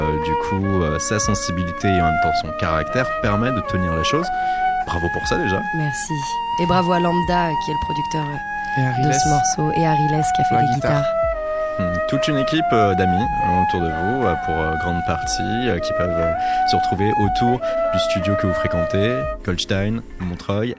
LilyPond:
\new Staff \with { instrumentName = "flute" } { \time 4/4 \tempo 4 = 99 ais'4 cis''2 f''4 | dis''2 cis''4 fis''4 | gis''2 ais''2~ | ais''4.~ ais''16 gis''4 fis''4 gis''16~ |
gis''8. fis''4 e''4 dis''4~ dis''16~ | dis''8. f''8 fis''8 gis''4 fis''4~ fis''16~ | fis''2 dis''8 e''8 fis''4 | gis''8 fis''8 e''4 dis''2 | }